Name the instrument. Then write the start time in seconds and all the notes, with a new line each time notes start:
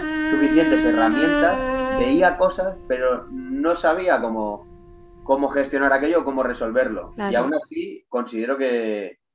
cello
0.00 D#4
1.11 D4
1.47 C4
2.21 F4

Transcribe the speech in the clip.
suficientes herramientas, veía cosas, pero no sabía cómo, cómo gestionar aquello, cómo resolverlo. Y aún así considero que,